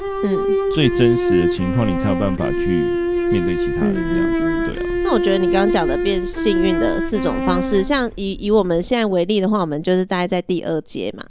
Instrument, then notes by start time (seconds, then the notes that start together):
viola
0.00 G4
0.79 F4
1.58 C4
2.40 F4
3.93 E4
4.75 F4
6.34 E4
7.12 C4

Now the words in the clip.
嗯最真实的情况，你才有办法去。面对其他人这样子，嗯嗯嗯、对啊。那我觉得你刚刚讲的变幸运的四种方式，像以以我们现在为例的话，我们就是大概在第二阶嘛。